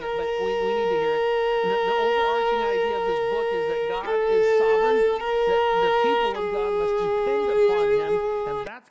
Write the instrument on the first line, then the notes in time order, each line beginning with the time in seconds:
violin
0.00 A#4
4.05 A4
5.20 A#4
6.35 G#4